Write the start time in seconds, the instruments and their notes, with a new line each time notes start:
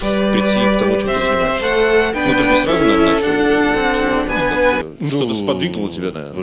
0.00 cello G3, viola G4, violin B4 D5
1.05 cello C4, violin C5 E5
1.60 cello A3, viola A4, violin F#5
2.13 cello B3, viola D4, violin B4 G5
2.66 cello C#4, viola E4, violin A4 E5
3.21 cello D4, viola D4, violin F#5
3.74 cello C4
4.26 cello B3, violin B4 G#5